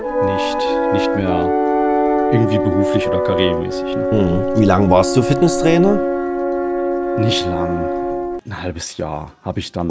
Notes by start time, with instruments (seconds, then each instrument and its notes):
0.00 bassoon B3, horn D4 B4, flute G#5
0.62 bassoon C#4, horn E4
1.22 bassoon D4, horn F#4 A4, flute F#5
2.42 horn D5, flute G#5
3.01 bassoon B3
3.66 bassoon C#4, horn C#5
4.83 horn F4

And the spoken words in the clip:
nicht, nicht mehr irgendwie beruflich oder karrieremäßig. Ne? Mhm. Wie lange warst du Fitnesstrainer? Nicht lang. Ein halbes Jahr habe ich dann.